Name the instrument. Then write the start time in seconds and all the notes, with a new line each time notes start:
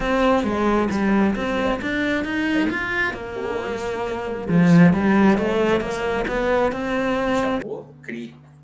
cello
0.00 C4
0.43 G#3
0.90 G3
1.35 C4
1.81 D4
2.24 D#4
2.70 F4
3.13 A#3
4.48 F3
4.93 G3
5.38 A3
5.80 A#3
6.27 B3
6.71 C4